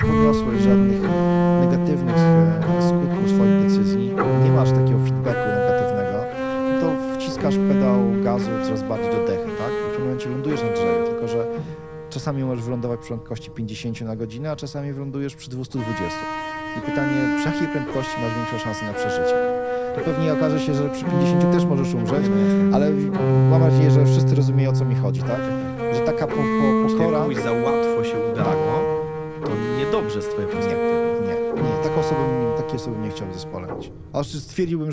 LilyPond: \new Staff \with { instrumentName = "double bass" } { \time 4/4 \tempo 4 = 57 a8 g8 f4 e8 f8 g4 | c4 b4 c'4 g4 | c'8 ais8 gis4 ais4 dis4~ | dis2. dis'4 |
d'4 dis'4 b4 c'4 | f4 g4 c2 | c'8 ais8 a4 ais4 dis4 | gis4 ais4 dis2 | }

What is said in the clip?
poniosłeś żadnych negatywnych e, skutków swoich decyzji, nie masz takiego feedbacku negatywnego, no to wciskasz pedał gazu coraz bardziej do dechy, tak? I w pewnym momencie lądujesz na drzewie, tylko że czasami możesz wylądować przy prędkości 50 na godzinę, a czasami wylądujesz przy 220. I pytanie, przy jakiej prędkości masz większą szansę na przeżycie? Tu pewnie okaże się, że przy 50 też możesz umrzeć, no ale mam nadzieję, że wszyscy rozumieją, o co mi chodzi, tak? tak, tak, tak. Że taka po, po, pokora... Czyli jak komuś za łatwo się udało, tak. to niedobrze z twojej perspektywy. Nie, nie. nie. Takie osoby, takie osoby nie chciałbym w zespole mieć. A stwierdziłbym,